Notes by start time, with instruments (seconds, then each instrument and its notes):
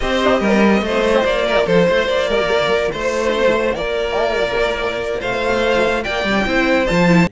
0.00 cello C4, viola G4, violin C5 D#5
0.39 cello G3, violin A#4
0.82 cello A3, viola F4, violin C5
1.24 cello A#3, violin D5
1.46 violin A#4
1.65 cello F3, violin A4 C5
1.88 cello A3, violin C5
2.07 cello A#3, violin D5
2.28 violin A#4
2.91 cello A3, violin C5
3.74 cello A#3, violin A#4 D5
5.20 cello A3, violin C5 F5
6.03 cello A#3, violin D5 G5
6.24 cello G3
6.45 cello C4, viola E4, violin C5
6.86 cello F3, viola F4, violin A5
7.07 viola E4